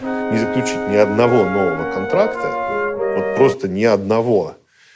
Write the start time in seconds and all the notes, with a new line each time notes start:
0.00 C4 D#4 G#4 F#5
1.16 C#4 F5
1.75 A#3 A#4 F#5
2.07 D#4 C5
2.34 F4 C#5 F5
2.68 G#3
2.95 G3 A#3 D#5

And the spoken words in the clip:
не заключить ни одного нового контракта, вот просто ни одного.